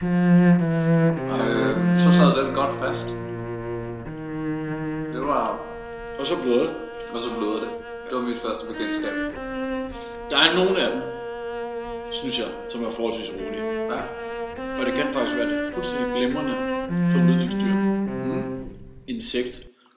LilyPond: \new Staff \with { instrumentName = "cello" } { \time 4/4 \tempo 4 = 103 f4 e4 c4 f4 | ais,2. dis4~ | dis4 ais2.~ | ais2. dis'8 d'8 |
c'4 ais2.~ | ais2. a4 | ais4 c'4 d'4 b4 | c'4 f4 g4 c4 | }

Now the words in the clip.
Øh, så sad den godt fast. Det var... Og så bløder det. Og så bløder det. Det var mit første bekendtskab. Der er nogle af dem, synes jeg, som er forholdsvis rolige. Ja. Og det kan faktisk være et fuldstændig glimrende formidlingsdyr. Mm. Insekt.